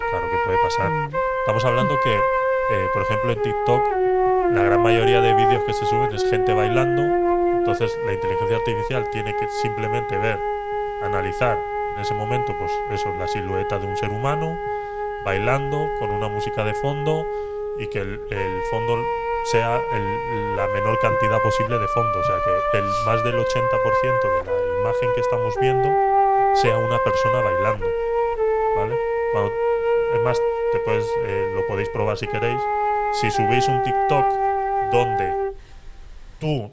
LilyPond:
\new Staff \with { instrumentName = "flute" } { \time 4/4 \tempo 4 = 54 ais'4 c''2 gis'8 fis'8 | f'8 g'8 gis'8 fis'8 f'4 ais'4 | gis'1~ | gis'1~ |
gis'8 ais'2 c''4 d''8~ | d''4 c''4 b'4 g'4 | c''4 ais'8 a'8 ais'2~ | ais'4 gis'4 g'2 | }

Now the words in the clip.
claro que puede pasar. Mm. Estamos hablando que, eh, por ejemplo, en TikTok, la gran mayoría de vídeos que se suben es gente bailando. Entonces, la inteligencia artificial tiene que simplemente ver, analizar en ese momento, pues eso, la silueta de un ser humano bailando con una música de fondo y que el, fondo sea el- la menor cantidad posible de fondo. O sea, que el más del 80% de la imagen que estamos viendo sea una persona bailando. ¿Vale? Es más, te puedes, eh, lo podéis probar si queréis. Si subéis un TikTok donde tú